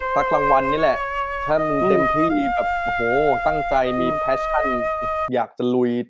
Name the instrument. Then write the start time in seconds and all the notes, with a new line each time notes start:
flute
0.00 C5
0.76 C#5
1.55 D#5
2.29 F5
3.83 D#5